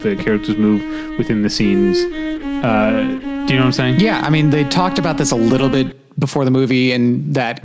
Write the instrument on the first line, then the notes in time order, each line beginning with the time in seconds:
viola
0.00 D#4
1.62 F4
2.11 D#4
2.42 C#4
2.65 C4
3.22 C#4
3.75 D#4
4.26 C#4
5.35 C4